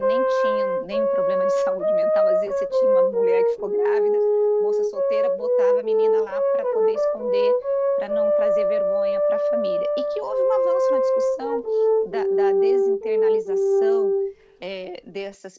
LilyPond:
\new Staff \with { instrumentName = "horn" } { \time 4/4 \tempo 4 = 134 c''2 cis''2 | dis''4. cis''8 c''4 ais'4 | gis'2. cis''4 | b'4 a'4 cis''8. b'16 a'8 d''8 |
b'4 cis''4 d''2~ | d''2. c''4~ | c''4. ais'8 a'4 g'4~ | g'4 a'4 g'2 | }